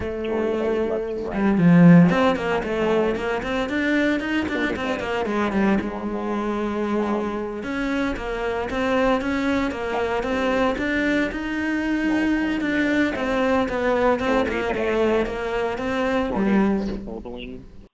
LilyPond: \new Staff \with { instrumentName = "cello" } { \time 4/4 \tempo 4 = 114 a2~ a8 g8 f4 | c'8 ais8 a4 ais8 c'8 d'4 | dis'8 d'8 c'8 ais8 gis8 g8 gis4~ | gis2~ gis8 cis'4 ais8~ |
ais8 c'4 cis'4 ais4 c'8~ | c'8 d'4 dis'2~ dis'8 | d'4 c'4 b4 c'8 ais8 | a4 ais4 c'4 g4 | }